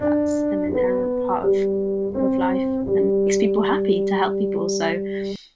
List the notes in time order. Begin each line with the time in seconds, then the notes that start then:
0.00 D4
0.73 B3
1.42 G3
2.14 C4
2.86 G3